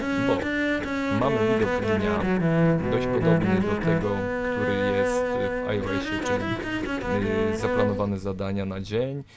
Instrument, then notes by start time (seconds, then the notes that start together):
cello
0.00 C#4
0.42 D4
0.84 C#4
1.22 A3
1.63 B3
1.83 A3
2.00 G#3
2.22 F#3
2.40 E3
2.81 B2
3.21 E3
3.43 F#3
3.61 G#3
3.83 E3
4.01 B3
5.87 C#4
6.04 D#4
6.22 B3
6.40 E4
6.63 D#4
6.85 C#4
7.01 B3
7.22 A3
7.59 B3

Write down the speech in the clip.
bo mamy widok dnia, dość podobny do tego, który jest w iOSie, czyli y, zaplanowane zadania na dzień,